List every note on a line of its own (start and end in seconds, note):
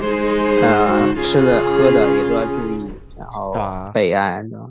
0.00 0.57 G#3
0.00 1.15 D#4
0.00 0.88 G#4
0.00 1.15 C5
0.58 1.15 G#2
0.88 1.15 F#4
1.15 2.87 C#3
1.15 2.86 C#4
1.15 2.86 F4
1.15 2.87 G#4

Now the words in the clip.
呃，吃的喝的也都要注意，然后备案，